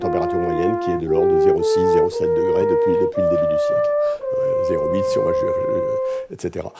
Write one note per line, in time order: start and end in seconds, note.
0.00 1.04 F4
1.05 1.58 G4
1.58 2.11 A4
2.11 3.13 A#4
3.13 4.19 D5
4.20 6.30 C5